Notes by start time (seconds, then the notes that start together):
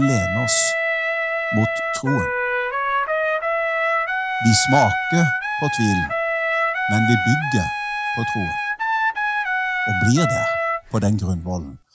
0.00 E5
2.05 B4
2.71 C#5
3.06 D#5
3.41 E5
4.07 F#5
5.41 G#5
6.09 E5
6.74 F#5
7.41 G#5
8.79 A5
9.15 G#5
9.45 F#5
10.15 E5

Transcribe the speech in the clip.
lener oss mot troen. Vi smaker på tvilen, men vi bygger på troen. Og blir der på den grunnvollen.